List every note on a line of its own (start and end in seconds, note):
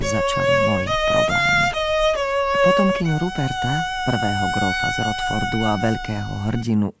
0.02 0.86 C#5
0.86 1.29 D#5
1.29 1.72 F5
1.73 2.15 D#5
2.15 3.02 C#5
3.04 6.63 F#5